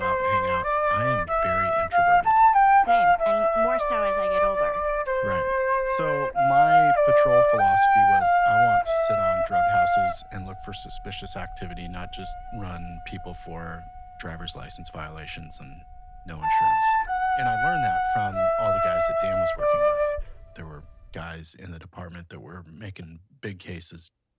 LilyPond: \new Staff \with { instrumentName = "flute" } { \time 4/4 \tempo 4 = 95 c''4 d''4 e''4 f''8 a''8 | g''8 f''8 e''4 d''2 | c''2 f''4 d''4 | g''4 f''4 e''4 f''4 |
fis''1~ | fis''1~ | fis''2 a''4 fis''4~ | fis''4 e''2 d''4 | }